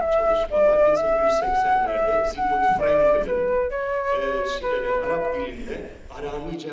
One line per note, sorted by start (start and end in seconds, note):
0.00 0.46 E5
0.50 0.96 D5
0.96 1.41 E5
1.41 1.86 F#5
1.86 2.32 E5
2.35 2.79 F#5
2.79 3.25 D5
3.26 3.70 B4
3.70 4.61 C#5
4.61 5.52 B4